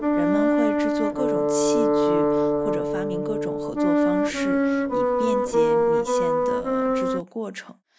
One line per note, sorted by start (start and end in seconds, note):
0.00 1.14 D4
1.14 3.73 D3
3.74 4.31 D4
4.32 4.89 C#4
4.89 5.46 B3
5.51 6.04 A#3
6.04 6.62 B3
6.63 7.20 C4